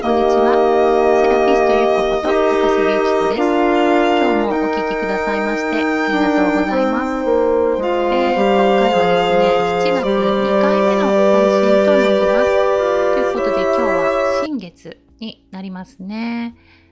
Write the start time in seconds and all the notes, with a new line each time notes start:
0.00 D#3 A#3 G4 D#5
2.22 D#4 G4 A#4
3.36 D4 F4 F5
4.48 D#4 G5
6.11 D4
6.69 C4 C5
7.24 A#3
7.77 G#3 F4 F5
8.35 G3 G4
8.90 F3 G#4
10.02 G3 G4 D5
11.15 B4
12.26 G4
12.78 F4
13.35 E4 C#5 E5